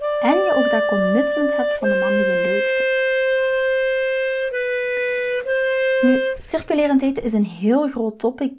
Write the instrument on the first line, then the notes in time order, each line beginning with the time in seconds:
clarinet
0.00 D5
1.81 C5
4.51 B4
5.45 C5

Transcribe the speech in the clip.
En je ook dat commitment hebt van de man die je leuk vindt. Nu, circulerend eten is een heel groot topic.